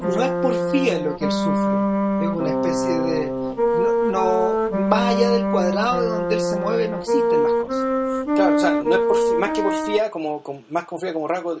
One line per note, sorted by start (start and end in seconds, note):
0.00 1.18 F3
1.19 2.36 G3
2.36 3.54 C3
3.56 4.13 A#3
4.13 4.70 A3
4.70 5.88 G3
5.89 7.05 F3
7.05 7.64 A#3
7.67 8.25 C4
8.25 8.83 D4
8.83 9.42 A#3
9.45 10.01 D#4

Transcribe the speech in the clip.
No, no es porfía lo que él sufre, es una especie de... No, no- más allá del cuadrado de donde él se mueve no existen las cosas. Claro, o sea, no es porfi- más que porfía, como, como- más confía como rasgo,